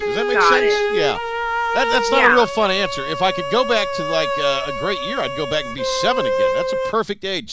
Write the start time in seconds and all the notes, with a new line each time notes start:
0.00 G#4
1.14 A#4
2.31 C#5
5.77 C5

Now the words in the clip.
Does that make Got sense? Yeah. That, that's not a real fun answer. If I could go back to like uh, a great year, I'd go back and be seven again. That's a perfect age.